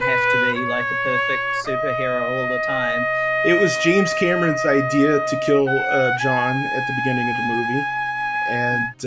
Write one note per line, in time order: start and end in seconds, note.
0.00 0.54 B4
0.55 1.65 C#5
1.65 5.64 D#5
5.65 6.18 F#5
6.18 8.93 G#5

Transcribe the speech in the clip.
have to be like a perfect superhero all the time. It was James Cameron's idea to kill uh, John at the beginning of the movie, and